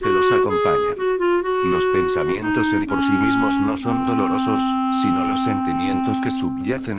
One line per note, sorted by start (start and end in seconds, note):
0.01 0.46 F#4
0.46 0.94 G#4
0.96 1.18 F#4
1.18 1.42 F4
1.42 2.37 F#4
2.39 2.85 D#4
2.85 3.79 C#4
3.79 6.89 C4